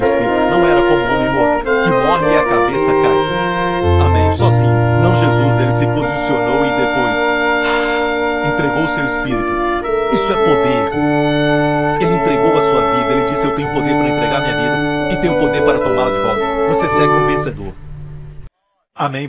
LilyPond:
<<
  \new Staff \with { instrumentName = "oboe" } { \time 4/4 \tempo 4 = 110 ais'2. f''8 dis''8 | d''4 c''2. | ais'2. f''4~ | f''1~ |
f''4 d''4 e''2 | fis''2 e''2~ | e''4 fis''2.~ | fis''4 e''4.~ e''16 d''4~ d''16 | }
  \new Staff \with { instrumentName = "flute" } { \time 4/4 f'2 ais'4 c''4~ | c''8 ais'2~ ais'8 a'4 | f'2. ais'4~ | ais'1~ |
ais'4 f'4 ais'4 a'4~ | a'1~ | a'1 | b'2 a'2 | }
  \new Staff \with { instrumentName = "horn" } { \time 4/4 cis'8 dis'8 f'4 dis'8 d'8 c'4 | d'8 f'8 g'4 f'4. dis'8 | d'1~ | d'1~ |
d'2. cis'4 | d'2 cis'2~ | cis'4 d'2.~ | d'2 cis'4 fis'4 | }
  \new Staff \with { instrumentName = "tuba" } { \time 4/4 ais8 c'8 cis'4 c'8 ais8 a4 | ais4 dis4 f4 f,4 | ais,2. ais4~ | ais1~ |
ais2 a8 g8 a4 | d2 a2~ | a4 d2 d'8 cis'8 | b8 a8 g4 a4 d4 | }
>>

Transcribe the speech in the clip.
espírito. Não era como um homem morto, que morre e a cabeça cai. Amém. Sozinho. Não Jesus, ele se posicionou e depois entregou seu espírito. Isso é poder. Ele entregou a sua vida. Ele disse: Eu tenho poder para entregar minha vida e tenho poder para tomá-la de volta. Você segue um vencedor. Amém.